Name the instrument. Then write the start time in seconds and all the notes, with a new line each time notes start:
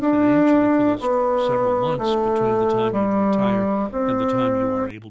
bassoon
0.00 D4
1.00 B3
1.98 A3
2.92 G3
3.91 C4